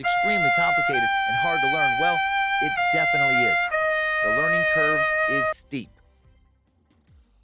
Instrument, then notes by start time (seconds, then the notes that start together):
trumpet
0.03 F5
0.92 G5
2.77 F5
3.70 D#5